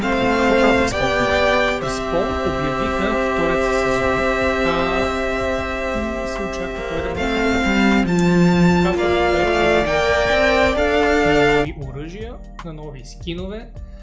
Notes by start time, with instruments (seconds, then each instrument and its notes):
0.00 cello A3, viola C4, violin C5 F5
0.90 cello B3, viola G4, violin D5 G5
1.79 cello C4, violin C5 E5
6.75 cello A#3
7.15 cello A3, viola C4, violin F5
7.65 cello G3
8.03 cello F3, viola F4, violin A5
8.93 cello A#3, violin D5 F5
9.41 cello A3
9.85 cello A#3, viola A#4, violin G5
10.30 cello C4
10.75 cello D4, viola A4, violin F5